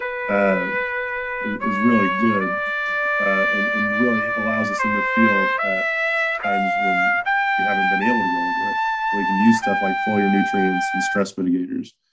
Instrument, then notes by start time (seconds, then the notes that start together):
trumpet
0.00 B4
1.60 C#5
2.40 D5
4.79 C5
5.58 E5
6.42 F5
7.25 G5
8.00 A5
9.61 G5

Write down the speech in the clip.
uh, is really good uh, and, and really allows us in the field at times when we haven't been able to go over it. We can use stuff like foliar nutrients and stress mitigators.